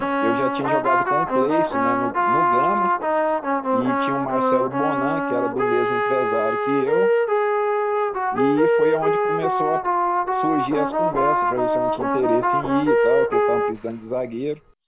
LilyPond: \new Staff \with { instrumentName = "trombone" } { \time 4/4 \tempo 4 = 140 cis'4. dis'8 f'8 fis'8 c'8 dis'8 | cis'4 f'2 dis'4 | cis'8 c'8 cis'4 c'4 cis'4~ | cis'4 gis'2. |
ais'4 gis'2 fis'8 gis'8 | ais'4 gis'4 fis'4 f'4 | fis'4 cis'8 dis'8 f'4 dis'4 | cis'8 dis'8 f'8 cis'8 ais'4 gis'4 | }